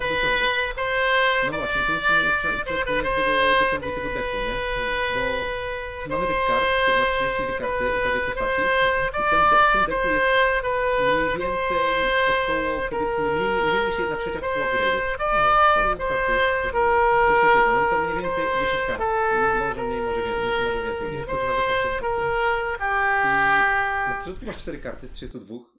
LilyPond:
\new Staff \with { instrumentName = "oboe" } { \time 4/4 \tempo 4 = 79 b'4 c''4 d''4. c''16 b'16 | c''4 b'2. | c''2 b'4 c''4 | d''4 c''4 b'4 c''4~ |
c''4 ais'2 c''4 | d''4 c''4 ais'2 | c''4 a'4 ais'2 | c''4 ais'4 g'2 | }